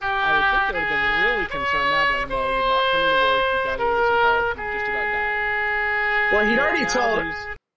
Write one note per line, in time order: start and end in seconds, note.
0.01 0.73 G4
0.73 1.49 G#4
1.49 2.25 C#5
2.29 3.78 C5
3.78 4.54 A#4
4.57 7.56 G#4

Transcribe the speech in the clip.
I would think they would have been really concerned now. Be like, no, you're not coming to work. You got to go get some help. You just about died. Well, he'd But already told he's-